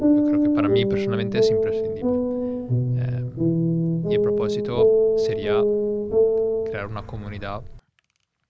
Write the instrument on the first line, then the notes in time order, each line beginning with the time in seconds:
tuba
0.00 D4
0.66 G3
1.34 A3
2.01 B3
2.69 B2
3.37 E3
4.04 G#3
4.75 A3
5.42 G#3
6.11 A3